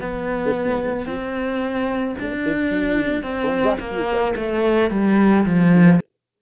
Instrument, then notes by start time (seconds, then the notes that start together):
cello
0.00 B3
1.06 C4
2.19 D4
3.22 C4
3.79 A#3
4.35 A3
4.90 G3
5.45 F3